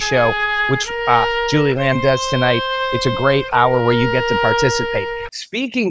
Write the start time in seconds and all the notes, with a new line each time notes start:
0.00 G#4
0.85 A#4
1.77 C5
3.52 A#4